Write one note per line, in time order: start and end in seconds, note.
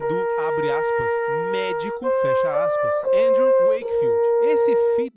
0.00 2.02 A#4
2.02 2.52 C5
2.52 3.03 D5
3.04 3.80 C5
3.81 5.08 A#4